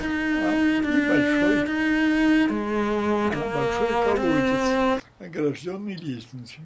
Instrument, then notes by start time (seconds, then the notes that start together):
cello
0.00 D#4
0.83 D4
1.66 D#4
2.49 G#3
3.33 A#3
4.16 C4